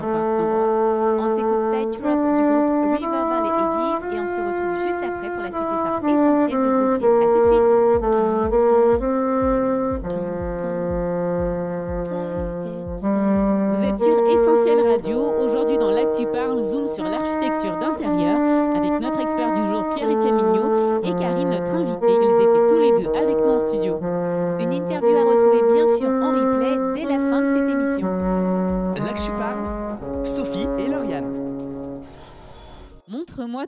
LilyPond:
\new Staff \with { instrumentName = "bassoon" } { \time 4/4 \tempo 4 = 60 a2 d'4 e'4 | f'4. e'8 d'8 c'8 ais4 | a8 ais8 c'4 f2~ | f4 g4 ais4 dis4~ |
dis4 dis'4 d'4 dis'4 | a4 f4 ais4 dis4 | f4 ais4 c'4 cis'4 | fis4 gis4 cis2 | }